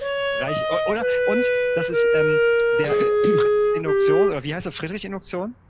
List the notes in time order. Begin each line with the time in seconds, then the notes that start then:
0.00 C#5
0.46 D#5
0.99 B4
1.91 A#4
2.86 G#4
3.84 G4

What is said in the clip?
reich. Oder, und das ist ähm, der äh, Fritz Induktion, oder wie heißt er? Friedrich Induktion?